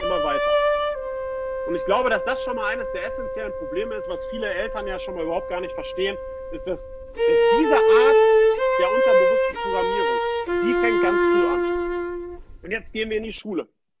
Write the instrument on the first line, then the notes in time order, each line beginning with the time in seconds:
violin
0.00 D5
0.94 C5
7.16 A#4
7.63 A4
8.57 C5
9.54 A#4
10.46 F4